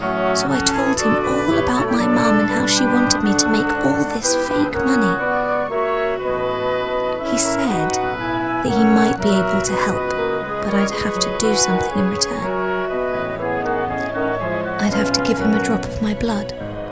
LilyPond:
<<
  \new Staff \with { instrumentName = "flute" } { \time 4/4 \tempo 4 = 121 fis'4 a'4 d''4 cis''4 | d''4 b'4. a'4.~ | a'8 b'4 cis''4 d''4 e''8~ | e''8 dis''2 e''4 fis''8~ |
fis''8 gis''4 fis''4 e''4 dis''8~ | dis''2. fis''4 | cis''2 dis''4 gis'4 | cis''2 b'4 ais'4 | }
  \new Staff \with { instrumentName = "oboe" } { \time 4/4 cis'4 fis'8 gis'8 a'8 b'4 a'16 g'16 | a'4. g'4 fis'4.~ | fis'8 g'4 fis'2 cis''8~ | cis''8 b'2~ b'8 ais'8 b'8~ |
b'4. cis''4 ais'4 b'8~ | b'4. cis''8 b'2~ | b'4 ais'4 b'4 gis'8 fis'8 | gis'8 fis'8 gis'8 fis'8 f'4 fis'4 | }
  \new Staff \with { instrumentName = "clarinet" } { \time 4/4 a4 cis'4 fis'4 g'8 fis'16 e'16 | d'1~ | d'8 e'8 d'8 cis'4 b4 fis'8~ | fis'2~ fis'8 e'4 fis'8~ |
fis'8 e'4 cis'4 fis'4.~ | fis'4 gis'8 ais'8 gis'4 fis'4 | gis'4 fis'2 b4~ | b8 cis'8 gis4 cis'2 | }
  \new Staff \with { instrumentName = "bassoon" } { \time 4/4 fis4. e8 d4 e8 a8 | fis8 d8 g4. d4 d'8~ | d'8 b4 ais4 b4 ais8~ | ais8 b2 cis'4 dis'8~ |
dis'8 e'4 ais4 fis4 b8~ | b8 ais8 gis8 g8 gis8 fis8 e8 dis8 | cis4 fis4 b,4 e8 dis8 | cis8 dis8 f4 cis4 fis4 | }
>>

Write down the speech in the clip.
so I told him all about my mum and how she wanted me to make all this fake money. He said that he might be able to help, but I'd have to do something in return. I'd have to give him a drop of my blood.